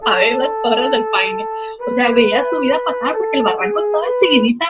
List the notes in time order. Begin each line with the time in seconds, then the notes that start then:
0.01 A4
1.79 B4
3.13 A4
3.59 G#4
4.02 B4